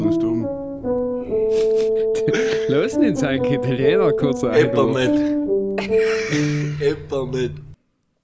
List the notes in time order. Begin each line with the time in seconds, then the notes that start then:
0.00 E4
0.40 C#4
0.84 B3
1.29 A3
2.92 D4
3.15 C4
3.37 B3
3.81 A3
4.20 B3
4.61 C#4
5.04 D4
5.46 G3
5.88 A3
6.28 D3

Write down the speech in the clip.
und Stuben. Lassen uns eigentlich Italiener kurz Etwa ein. nicht. Etwa nicht.